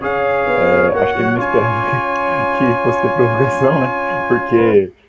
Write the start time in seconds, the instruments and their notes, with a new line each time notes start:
0.00 tuba C#4, trombone G#4, horn C#5, trumpet F5
0.46 tuba B3
0.92 tuba A#3, trombone F#4, trumpet F#5
1.17 tuba F#3
1.36 tuba C#4, trombone F4, trumpet G#5
4.56 horn B4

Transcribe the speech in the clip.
É, acho que ele não esperava que, que, fosse ter prorrogação, né? Porque